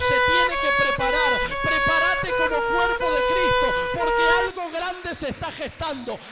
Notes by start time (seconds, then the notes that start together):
0.00 B4
0.50 C#5
0.98 B4
1.50 C#5
2.27 B4
2.50 A#4
2.99 B4
3.98 A#4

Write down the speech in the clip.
se tiene que preparar. Prepárate como cuerpo de Cristo, porque algo grande se está gestando.